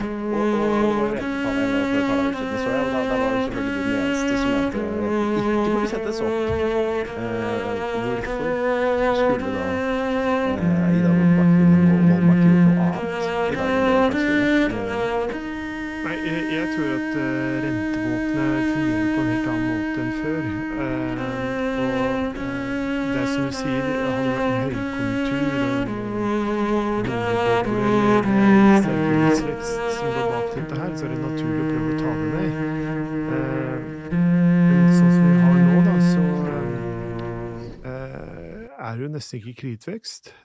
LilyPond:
\new Staff \with { instrumentName = "cello" } { \time 4/4 \tempo 4 = 51 gis4 cis'4 c'4 cis'4 | gis4 a4 ais4 b4 | c'4 f2 ais8 c'8 | d'8 ais8 dis'2.~ |
dis'2 c'4 cis'4 | c'4 cis'4 gis4 ais8 gis8 | g8 dis8 ais4 dis2~ | dis4 f2 ais,4 | }